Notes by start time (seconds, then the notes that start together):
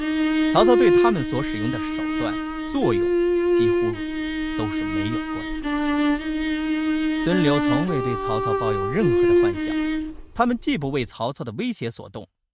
0.00 D#4
0.56 F4
1.12 D#4
2.81 F4
3.93 D#4
5.63 D4
6.19 D#4
7.29 D4
7.87 G4
8.99 F4
9.53 D#4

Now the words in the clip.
曹操对他们所使用的手段作用几乎都是没有过的。孙刘从未对曹操抱有任何的幻想。他们既不为曹操的威胁所动，